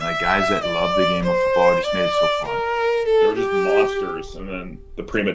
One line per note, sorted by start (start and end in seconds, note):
0.00 0.61 E5
0.61 1.22 D5
1.23 1.83 C5
1.83 2.44 D5
2.45 3.05 A#4
3.05 3.35 A4
3.35 4.27 G4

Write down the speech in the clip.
Like guys that loved the game of football just made it so fun. They were just monsters, and then the prima